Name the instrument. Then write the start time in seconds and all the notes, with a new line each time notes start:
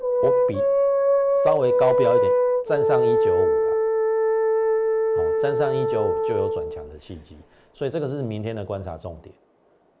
horn
0.00 B4
0.53 C#5
1.59 B4
2.66 A4